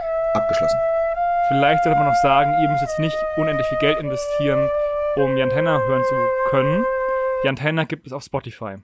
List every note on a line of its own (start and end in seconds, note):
0.00 1.14 E5
1.14 2.85 F5
2.85 4.01 D#5
4.02 5.18 D5
5.18 7.48 C5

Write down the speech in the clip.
abgeschlossen. Vielleicht sollte man noch sagen, ihr müsst jetzt nicht unendlich viel Geld investieren, um Jan Tenner hören zu können. Jan Tenner gibt es auf Spotify.